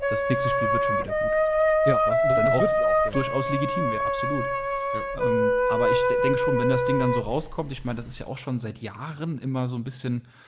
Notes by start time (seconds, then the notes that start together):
0.00 C#5
1.07 D#5
2.10 E5
2.57 D#5
3.13 C#5
5.18 B4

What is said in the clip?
Das nächste Spiel wird schon wieder gut. Ja, was das, dann das auch, auch ja. durchaus legitim wäre, absolut. Ja. Ähm, aber ich denke schon, wenn das Ding dann so rauskommt, ich meine, das ist ja auch schon seit Jahren immer so ein bisschen